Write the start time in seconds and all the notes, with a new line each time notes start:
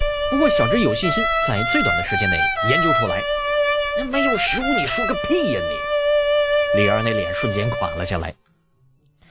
0.00 D5
1.02 E5
1.54 F5
2.07 G5
2.56 E5
3.06 D5
4.12 E5
4.34 F5
4.46 G5
4.61 F5
4.88 E5
5.13 D5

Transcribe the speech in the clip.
不过小侄有信心在最短的时间内研究出来。那没有食物，你说个屁呀你！李二那脸瞬间垮了下来。